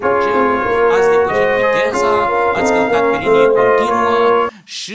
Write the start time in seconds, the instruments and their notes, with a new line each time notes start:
0.00 tuba C#4, trombone F4, horn G#4, trumpet C#5
0.32 tuba C4
0.65 tuba A#3, horn A#4
0.95 trombone F#4
1.27 tuba G#3, horn C5, trumpet D#5
1.61 trombone G#4
1.92 tuba C#4, trombone F4, horn G#4, trumpet F5
2.27 horn A#4
2.57 tuba C4, trombone D#4, horn A4
2.88 tuba A#3, trombone C#4, horn A#4
3.22 tuba A3, trombone C4, horn C5
3.54 trombone F4, trumpet D#5
3.85 tuba A#3, horn A#4, trumpet C#5